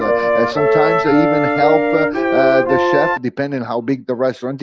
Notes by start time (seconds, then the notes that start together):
0.00 A#3 F4 D5
0.50 A3 A4 C#5 E5
1.06 D4 D5 F5
1.59 A#4
2.12 E4 G4 C5 G5
2.64 F4 A5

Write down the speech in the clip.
Uh, uh sometimes I even help uh, uh, the chef, depending how big the restaurant